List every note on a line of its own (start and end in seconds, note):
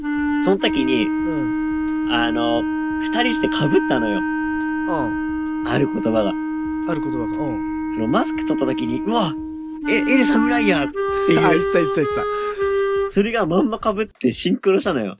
0.00 0.55 D4
0.56 9.82 D#4
9.82 10.91 D4
10.93 11.99 G4
11.99 12.54 G#4
12.56 13.11 G4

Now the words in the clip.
その時に、うん。あの、二人して被ったのよ。うん。ある言葉が。ある言葉が。うん。そのマスク取った時に、うわえ、エレ侍やってあ、いう、言ってた言ってた言ってた。それがまんま被ってシンクロしたのよ。